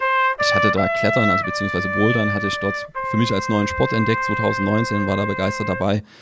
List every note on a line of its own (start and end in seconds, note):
0.00 0.36 C5
0.38 0.75 D5
0.76 1.43 E5
1.43 2.89 D5
2.94 5.87 C5